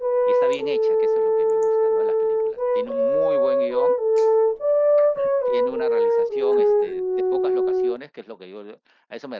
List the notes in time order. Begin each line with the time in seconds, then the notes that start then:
0.00 B4
0.59 A4
2.57 B4
2.87 C#5
3.70 B4
3.97 A4
4.59 D5
5.15 C#5
5.41 B4
5.72 A#4
6.29 G#4
6.87 F#4